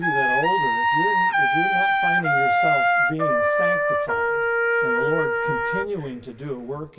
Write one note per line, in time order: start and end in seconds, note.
0.00 0.43 G#5
0.43 1.32 A#5
1.32 2.23 G5
2.23 3.14 F5
3.19 4.07 D5
4.07 5.89 A#4